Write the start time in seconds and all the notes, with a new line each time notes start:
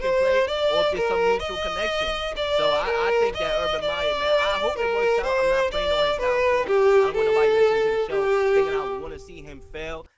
0.00 C5
0.47 D5
0.96 A#4
1.39 D#5
2.36 D5
2.85 A#4
3.34 D#5
3.81 D5
4.76 A#4
5.23 C5
5.71 D5
6.18 B4
6.67 G4
7.14 A4
8.09 G4